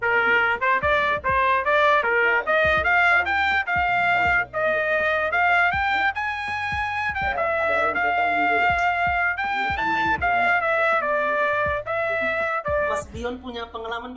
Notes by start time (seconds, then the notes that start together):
0.01 A#4
0.60 C5
0.81 D5
1.24 C5
1.65 D5
2.03 A#4
2.46 D#5
2.84 F5
3.25 G5
3.66 F5
4.53 D#5
5.31 F5
5.71 G5
6.14 G#5
7.14 G5
7.36 E5
7.94 F5
9.37 G5
9.77 A5
10.20 F5
10.61 E5
11.01 D5
11.86 E5
12.64 D5